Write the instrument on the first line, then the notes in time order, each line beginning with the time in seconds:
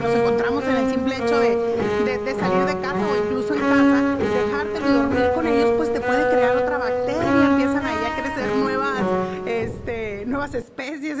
double bass
0.00 A#3
0.60 C4
1.19 A#3
1.80 G#3
2.41 F#3
2.98 G#3
3.59 C#4
4.21 G#3
4.81 C#4
5.13 B3
5.42 A#3
6.01 B3
7.23 C#4
7.81 D#4
8.39 G#3
8.99 F#3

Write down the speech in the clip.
nos encontramos en el simple hecho de, salir de casa o incluso en casa, dejártelo y dormir con ellos, pues te puede crear otra bacteria, empiezan ahí a crecer nuevas, este, nuevas especies